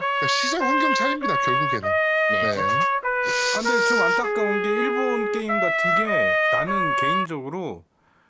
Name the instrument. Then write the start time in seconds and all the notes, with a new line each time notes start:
trumpet
0.00 C#5
0.59 C5
1.21 C#5
1.82 D#5
2.56 C#5
3.03 B4
3.64 A#4
4.23 G#4
5.48 E5
6.06 D#5
6.66 C#5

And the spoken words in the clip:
그러니까 시장 환경 차이입니다. 결국에는. 네. 네. 아, 근데 좀 안타까운 게 일본 게임 같은 게 나는 개인적으로